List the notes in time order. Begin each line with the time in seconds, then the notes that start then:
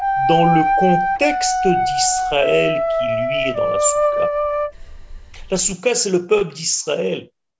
0.00 G5
1.18 F#5
2.37 E5
3.53 D5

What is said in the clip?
dans le contexte d'Israël qui, lui, est dans la soukha. La soukha, c'est le peuple d'Israël.